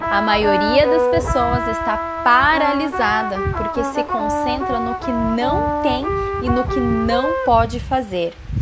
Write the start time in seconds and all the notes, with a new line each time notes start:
0.00 E4
0.41 D4
0.82 B3
1.26 E4
2.52 C#4
2.92 F#4
3.35 G4
3.54 E4
3.74 C#4
3.94 D4
4.08 F#4
4.18 D4
4.59 F#4
5.01 E4
5.39 D4
6.03 G4
6.46 F#4
6.68 G4
7.09 C5